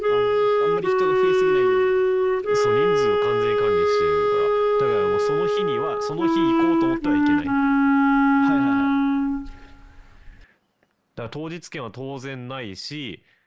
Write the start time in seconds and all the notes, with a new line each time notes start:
0.00 G#4
0.81 F#4
2.43 G#4
6.17 E4
7.01 D4
7.43 C#4